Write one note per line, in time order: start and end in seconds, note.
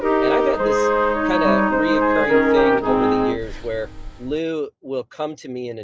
0.00 1.98 D#4
0.00 0.59 D#4
0.00 0.57 G4
0.00 0.56 A#4
0.58 1.43 G#3
0.58 1.15 G#4
0.58 1.14 C5
1.14 2.25 D#4
1.14 1.70 C#5
1.43 1.70 G3
1.70 2.26 G#3
1.70 2.27 C5
1.99 2.55 G#4
2.25 2.81 D#3
2.25 2.81 C#4
2.25 2.82 A#4
2.55 2.80 G4
2.80 3.37 G#2
2.80 3.38 C4
2.80 3.36 D#4
2.80 3.38 G#4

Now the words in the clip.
and I've had this kind of reoccurring thing over the years where Lou will come to me in a